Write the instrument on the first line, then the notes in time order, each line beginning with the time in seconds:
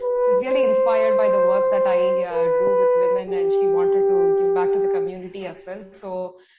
horn
0.00 B4
0.45 C5
2.30 B4
3.27 G4